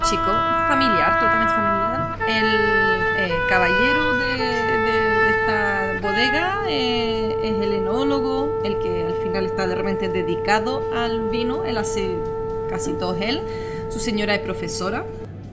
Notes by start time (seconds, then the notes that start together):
0.00 E4
2.19 A4
3.28 B4
4.38 A4
6.02 G#4
6.54 A4